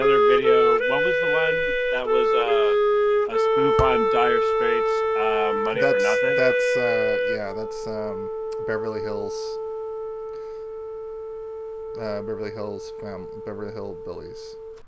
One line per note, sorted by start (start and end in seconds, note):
0.00 0.40 G#4
0.41 0.79 A4
0.79 2.02 B4
2.05 2.45 A4
2.45 3.28 G#4
3.31 5.75 A4
5.75 7.39 B4
7.39 14.79 A4